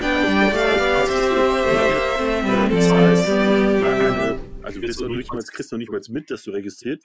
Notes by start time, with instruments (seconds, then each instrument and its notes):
0.00 cello B3, viola D4, violin D5 G5
0.26 cello G3
0.51 cello A3, viola G4, violin F5
0.78 cello B3
1.07 cello C4, violin C5 E5
1.63 cello A3
1.92 cello A#3
2.16 cello A3, viola C4
2.43 cello G3, violin B4
2.69 cello F3, violin A4
2.75 violin D5
3.25 cello G3, viola B3, violin G4
3.81 cello C3, viola G3, violin E5